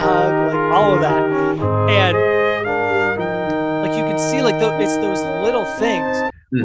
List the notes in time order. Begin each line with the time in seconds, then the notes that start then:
0.00 D#3 D#4 G4 A#4
0.51 F4 G#4
0.81 D3
1.05 D#3 D#4 G4
1.30 C#4
1.58 G#2 C4 D#4 G#4
2.08 G#3 G#4 C5 D#5
2.63 D4 A#4 F5
2.89 G3
3.15 F3 D#4 G5
3.44 D#3
4.75 D#4
5.24 C#4
5.77 C4 C5 A5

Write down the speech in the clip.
hug, like all of that. And like you can see like the, it's those little things mm-hmm.